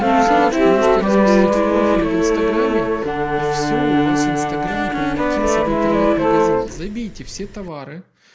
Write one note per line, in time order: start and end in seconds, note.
0.00 0.26 A3
0.00 0.25 C4
0.00 0.54 A4
0.00 0.50 F5
0.27 0.51 B3
0.27 0.51 D4
0.51 1.00 C4
0.51 0.74 E4
0.51 0.78 G4
0.51 1.02 E5
0.74 0.99 F#4
0.74 1.03 A4
1.00 1.49 G3
1.00 1.25 G4
1.00 2.01 B4
1.00 2.03 D5
1.25 1.50 F4
1.49 1.99 G#3
1.49 3.04 E4
2.01 3.02 A3
2.01 5.15 A4
2.01 3.04 C#5
3.04 4.67 D3
3.04 5.65 D4
3.04 5.17 F#5
4.67 4.92 D4
4.93 5.17 C#4
5.15 5.41 B3
5.15 6.16 B4
5.15 5.67 D5
5.41 5.65 A3
5.65 6.16 G#3
5.65 6.66 E4
5.65 5.93 E5
5.93 6.17 D5
6.16 6.67 A3
6.16 6.68 A4
6.16 6.68 C5